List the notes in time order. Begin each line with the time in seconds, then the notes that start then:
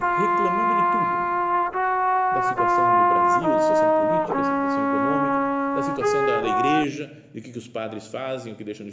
0.00 F4
1.73 F#4
2.56 F4
3.42 D#4
4.32 C#4
6.00 G#4
6.43 F#4